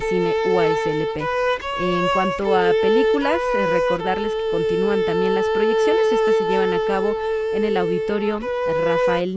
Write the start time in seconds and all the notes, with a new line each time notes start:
0.00 A4
1.19 B4
1.61 C#5
2.44 A4
3.20 B4
3.98 A4
8.41 B4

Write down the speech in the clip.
Cine UASLP. En cuanto a películas, eh, recordarles que continúan también las proyecciones. Estas se llevan a cabo en el auditorio Rafael